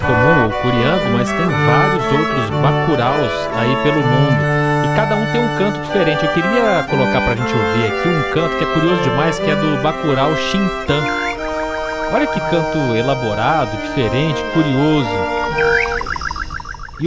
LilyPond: <<
  \new Staff \with { instrumentName = "violin" } { \time 4/4 \tempo 4 = 120 b'4 d''4. e''8 fis''4 | e''4 d''2 cis''4 | d''8. fis''2. d''16~ | d''8. e''8 f''8 g''4 f''4~ f''16~ |
f''8. e''4 d''2 e''16~ | e''4.~ e''16 f''4 g''4~ g''16~ | g''1~ | g''4 f''2 g''4 | }
  \new Staff \with { instrumentName = "oboe" } { \time 4/4 fis'4 b'4. cis''8 d''4 | cis''4 a'4 b'4 a'4~ | a'2.~ a'8. g'16~ | g'4.~ g'16 b'4 c''4 d''16~ |
d''8. c''2 b'4 c''16~ | c''4.~ c''16 ais'2~ ais'16~ | ais'1 | c''2 ais'2 | }
  \new Staff \with { instrumentName = "trombone" } { \time 4/4 d'4 fis'4 g'4 a'4~ | a'8 g'8 fis'4 e'2 | d'1~ | d'8. c'4 d'4 a'4 g'16~ |
g'4.~ g'16 a'4 g'4~ g'16~ | g'4.~ g'16 f'4 dis'4~ dis'16~ | dis'1~ | dis'2 d'4 ais4 | }
  \new Staff \with { instrumentName = "double bass" } { \time 4/4 b4. a8 g4 d4 | a4 d4 gis4 a4 | d2.~ d8. b16~ | b8. c'4 g4 a4 b16~ |
b8. c'4 f4 g4 c'16~ | c'4.~ c'16 d'4 dis'4~ dis'16~ | dis'8. dis2~ dis16 dis'8 d'8 | c'8 ais8 gis4 ais4 dis4 | }
>>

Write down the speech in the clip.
comum, ou curiango, mas tem vários outros bacuraus aí pelo mundo. E cada um tem um canto diferente. Eu queria colocar pra gente ouvir aqui um canto que é curioso demais, que é do bacural Xintan. Olha que canto elaborado, diferente, curioso. E